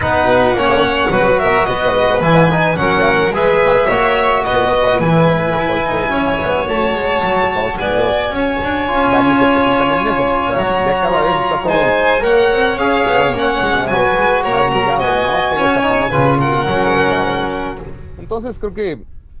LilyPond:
<<
  \new Staff \with { instrumentName = "violin" } { \time 4/4 \tempo 4 = 108 fis''2~ fis''8 e''8 dis''4 | gis''4 fis''4 e''2 | dis''4 gis''2. | a''2 gis''2~ |
gis''2. ais''4~ | ais''4 gis''4 fis''4 f''4 | fis''4 gis''4 ais''4 gis''4~ | gis''4. fis''2~ fis''8 | }
  \new Staff \with { instrumentName = "violin" } { \time 4/4 b'4 cis''4 b'8 ais'8 b'4~ | b'4 ais'4 b'4 cis''4 | b'2. cis''4~ | cis''2 d''4 cis''4~ |
cis''1~ | cis''4 c''4 cis''2~ | cis''4 b'4 cis''8 ais'8 dis''4 | cis''4 b'8 ais'2~ ais'8 | }
  \new Staff \with { instrumentName = "trombone" } { \time 4/4 dis'4 cis'4 fis'2 | e'8 dis'8 cis'4 gis'4 fis'4~ | fis'4 e'2. | fis'1 |
f'2. fis'4 | f'4 dis'4 ais'4 gis'4 | cis'4 fis'2.~ | fis'8 dis'8 f'4 cis'2 | }
  \new Staff \with { instrumentName = "double bass" } { \time 4/4 b4 ais4 fis4 b4 | e4 fis4 gis4 ais4 | b4 e4 e'8 dis'8 cis'8 b8 | a8 gis8 fis4 b4 cis'8 d'8 |
cis'2. fis4~ | fis4 gis4 ais8 c'8 cis'8 b8 | ais8 gis8 fis8 gis8 ais8 fis8 b4 | cis'4 cis4 fis2 | }
>>